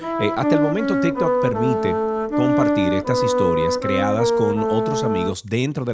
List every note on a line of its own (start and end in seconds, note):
0.00 0.38 E4
0.40 0.76 D4
0.76 1.14 C#4
1.14 1.52 B3
1.53 2.29 A3
2.29 3.04 D4
3.04 3.80 B3
3.80 4.17 C4
4.17 4.55 A#3
4.55 5.31 A3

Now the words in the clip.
Eh, hasta el momento TikTok permite compartir estas historias creadas con otros amigos dentro de